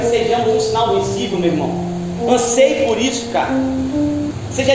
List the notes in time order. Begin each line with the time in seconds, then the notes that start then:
0.00 A#3
0.42 A3
0.87 G3
1.31 F3
2.18 A#3
3.48 C4
3.91 D4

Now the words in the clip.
que sejamos um sinal visível, meu irmão. Ansei por isso, cara. Seja